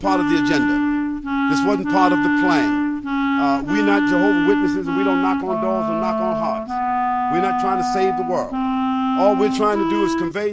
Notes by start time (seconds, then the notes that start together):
0.02 D4
1.23 C#4
1.82 D4
3.02 C#4
3.64 D4
4.83 C#4
5.45 A3
6.66 B3
8.49 C4
9.71 E4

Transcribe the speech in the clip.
part of the agenda. This wasn't part of the plan. Uh, we're not Jehovah Witnesses and we don't knock on doors or knock on hearts. We're not trying to save the world. All we're trying to do is convey